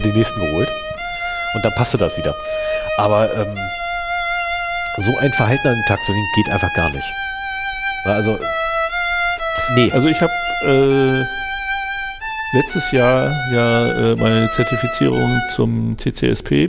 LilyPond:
\new Staff \with { instrumentName = "violin" } { \time 4/4 \tempo 4 = 123 dis''2 f''2 | dis''2.~ dis''16 f''8.~ | f''2~ f''16 g''4 gis''8.~ | gis''16 ais''4 gis''4 g''4.~ g''16~ |
g''4~ g''16 e''4 f''4 e''8.~ | e''16 f''2 g''4.~ g''16~ | g''4 a''4 fis''8 g''8 fis''4~ | fis''4 e''2 fis''4 | }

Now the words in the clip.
den nächsten geholt. Und dann passte das wieder. Aber ähm, so ein Verhalten an den Tag zu legen, geht einfach gar nicht. Also, nee. Also ich habe äh, letztes Jahr ja äh, meine Zertifizierung zum CCSP